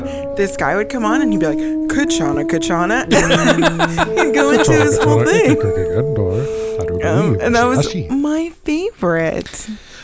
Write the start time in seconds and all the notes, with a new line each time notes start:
0.00 C#4
1.01 D#4
2.02 E4
3.04 E3
4.04 A3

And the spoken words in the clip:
blah. This guy would come on and he'd be like, "Kachana, Kachana," he'd go into his whole thing. endor avrudu Um, ui and that ashi was ashi. my favorite.